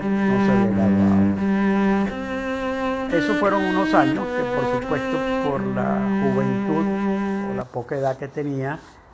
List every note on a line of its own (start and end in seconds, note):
0.00 0.69 G3
0.69 1.37 G2
1.37 2.06 G3
2.10 3.10 C4
3.10 3.45 D4
3.47 4.16 D#4
4.16 4.82 B3
4.82 5.51 C4
5.55 7.61 G3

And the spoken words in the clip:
no se había graduado. Esos fueron unos años que por supuesto por la juventud o la poca edad que tenía,